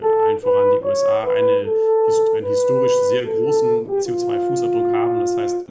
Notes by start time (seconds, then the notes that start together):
0.01 A4
0.43 B4
0.82 C#5
1.23 B4
1.63 A4
2.42 B4
3.24 A4
3.88 G4
4.05 F4